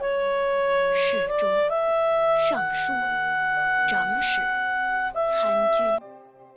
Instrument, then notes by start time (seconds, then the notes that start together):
clarinet
0.00 C#5
1.28 D5
1.69 E5
2.54 F#5
5.14 E5